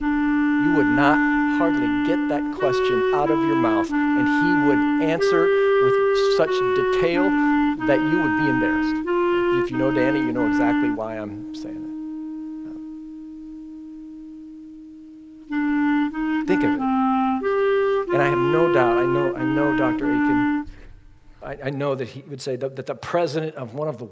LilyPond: \new Staff \with { instrumentName = "clarinet" } { \time 4/4 \tempo 4 = 93 d'1 | fis'4 e'4 d'2 | g'2 fis'4 d'4 | dis'2 f'4 dis'4 |
d'4 dis'2.~ | dis'1 | d'4 dis'8 d'8 c'4 g'4 | f'2 dis'4 d'4 | }